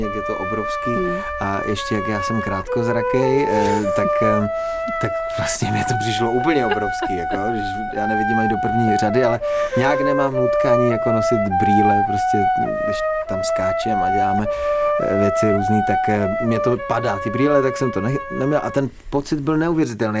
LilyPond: \new Staff \with { instrumentName = "flute" } { \time 4/4 \tempo 4 = 102 d''2. cis''4~ | cis''8 b'4 a'4 d''4 e''8~ | e''4. fis''2~ fis''8~ | fis''4. g''4 fis''4 e''8 |
d''8 c''4 d''4 e''4 g''8~ | g''8 fis''4 dis''4 e''4 fis''8~ | fis''8 d''4 e''4 fis''4 e''8 | d''8 cis''2.~ cis''8 | }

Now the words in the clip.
jak je to obrovský mm. a ještě jak já jsem krátkozrakej, eh, tak, eh, tak vlastně mě to přišlo úplně obrovský. Jako, já nevidím ani do první řady, ale nějak nemám nutkání jako nosit brýle, prostě když tam skáčem a děláme eh, věci různý, tak eh, mě to padá. Ty brýle, tak jsem to ne, neměl a ten pocit byl neuvěřitelný.